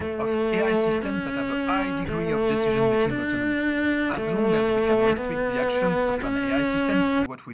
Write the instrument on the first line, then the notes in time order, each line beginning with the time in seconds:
cello
0.00 A3
1.02 C#4
2.07 A3
3.09 D4
4.17 A3
5.16 B3
6.22 C#4